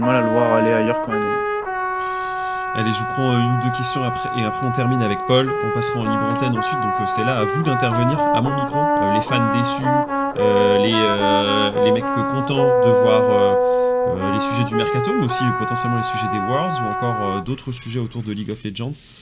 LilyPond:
\new Staff \with { instrumentName = "trombone" } { \time 4/4 \tempo 4 = 110 dis'2 gis'4 fis'4~ | fis'1~ | fis'2 gis'4 cis'4 | fis'4. g'8 fis'8 e'8 d'8 cis'8 |
d'4 cis'4 d'8 cis'8 b4 | e'8 d'8 cis'8 b8 cis'4 b4~ | b2 cis'4 gis'4 | fis'1 | }